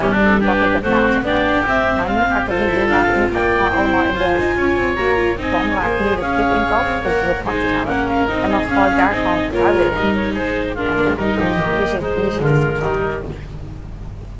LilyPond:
<<
  \new Staff \with { instrumentName = "clarinet" } { \time 4/4 \tempo 4 = 145 g'8 a'8 b'4 c''4 d''4 | e''4 f''4 c''4 f''4 | g''2 gis''2 | ais''4 gis''2 f''4~ |
f''4 fis''4 gis''4 fis''8 f''8 | dis''4 f''4 dis''4 cis''4 | dis''8 cis''8 c''4 ais'4 dis''4~ | dis''4 c''4 ais'2 | }
  \new Staff \with { instrumentName = "oboe" } { \time 4/4 d'4 g'4 fis'4 g'4~ | g'4 f'8 g'8 a'2 | d''4 c''2 cis''4~ | cis''4 dis''8. cis''16 c''4 cis''4~ |
cis''2 c''4 ais'4~ | ais'8 gis'2~ gis'8 ais'4~ | ais'4 gis'8. g'16 f'4 ais'8 g'8~ | g'4 dis'4 f'4 dis'4 | }
  \new Staff \with { instrumentName = "viola" } { \time 4/4 b8 c'8 d'4 c'4 d'4 | c'2 f'2~ | f'4 e'4 f'2 | fis'8 f'8 dis'4 gis'2~ |
gis'4 ais'4 dis'4 cis'4 | dis'4 cis'4 dis'4 f'4 | dis'2 d'4 dis'4 | ais4 gis2 g4 | }
  \new Staff \with { instrumentName = "double bass" } { \time 4/4 g2 a4 b4 | c'2 f'8 e'8 d'8 c'8 | ais4 c'4 f'8 dis'8 cis'8 c'8 | ais4 c'4 ais8 gis8 cis'4~ |
cis'8 c'8 ais4 gis4 ais4 | c'4 cis'4 c'4 ais8 gis8 | g4 gis4. ais16 gis16 g8 f8 | dis4 gis4 d4 dis4 | }
>>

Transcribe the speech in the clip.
bak ik het na, zeg maar. Maar nu ga ik het niet doen. Nou, nu ga ik het gewoon allemaal in de pan waar ik nu de kip in kook. Dat vind ik heel praktisch namelijk. En dan gooi ik daar gewoon kruiden in. En zo. Je ziet, je ziet het straks wel.